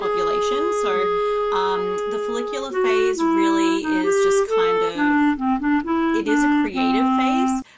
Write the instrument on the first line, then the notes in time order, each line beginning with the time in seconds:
clarinet
0.00 G#4
2.70 F#4
3.15 E4
3.80 D#4
4.03 G4
4.47 A4
4.95 D4
5.36 C4
5.59 D4
5.84 E4
6.23 D4
6.73 C4